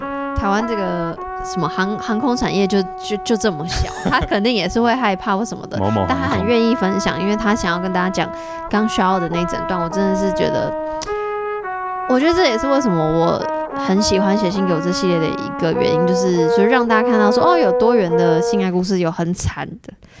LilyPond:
\new Staff \with { instrumentName = "trombone" } { \time 4/4 \tempo 4 = 103 cis'4 e'4 fis'2~ | fis'1~ | fis'2 e'2~ | e'2. fis'4 |
e'4 dis'2 gis'4 | fis'4 e'2 dis'8 cis'8 | dis'4 cis'2 b4 | ais4 b2 ais4 | }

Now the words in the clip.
台湾这个什么航航空产业就就就这么小，他肯定也是会害怕或什么的，某某但他很愿意分享，因为他想要跟大家讲刚需要的那一整段。我真的是觉得，我觉得这也是为什么我很喜欢写信给我这系列的一个原因，就是就是让大家看到说，哦，有多元的性爱故事，有很惨的、